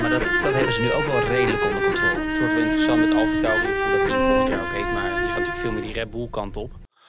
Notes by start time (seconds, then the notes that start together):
0.00 D#4
0.23 F4
0.43 G4
0.50 G#4
0.64 A#4
1.08 G#4
1.26 G4
1.50 G#4
1.71 G4
1.94 F4
2.15 D#4
3.46 F4
3.64 G4
4.08 C4
4.54 F4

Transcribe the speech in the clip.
Maar dat, dat hebben ze nu ook wel redelijk onder controle. Het wordt wel interessant met Alfa Tauri of hoe dat team volgend jaar ook heet. Maar die gaan natuurlijk veel meer die Red Bull kant op.